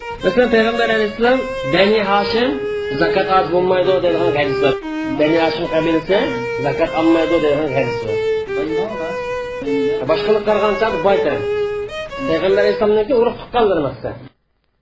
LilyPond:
\new Staff \with { instrumentName = "violin" } { \time 4/4 \tempo 4 = 149 ais'8 c''8 cis''2 c''4~ | c''4 ais'4 gis'2~ | gis'4. g'8 gis'4 g'4 | dis'4 ais'4 b'4 ais'4~ |
ais'4 c''2 ais'4 | a'4 g'8 a'8 b'2 | a'4 gis'4 cis''4 b'8 a'8 | gis'4. dis''8 cis''4 b'4 | }